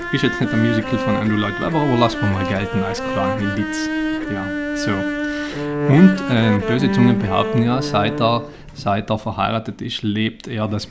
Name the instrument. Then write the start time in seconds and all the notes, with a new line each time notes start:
cello
0.00 F4
0.43 D4
0.82 C4
1.26 F4
1.72 E4
2.13 D4
2.34 C4
2.56 A#3
2.97 C4
3.40 D4
3.57 D#4
4.24 D4
5.54 D3
5.94 D4
6.16 C#4
6.39 B3
6.60 A3
6.78 G3
7.26 A3
7.67 D3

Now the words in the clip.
Ist jetzt nicht ein Musical von Andrew Lloyd Webber, aber lassen wir mal gelten als kleinen Indiz. Ja, so. Und ähm, böse Zungen behaupten ja, seit er, seit er verheiratet ist, lebt er das